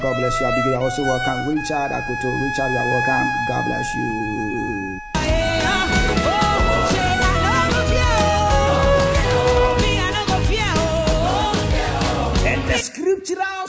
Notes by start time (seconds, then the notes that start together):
0.00 E5
0.80 F#5
1.55 G#5
5.39 F#5
6.15 E5
6.95 F#5
7.33 E5
7.72 D#5
8.49 C#5
9.23 B4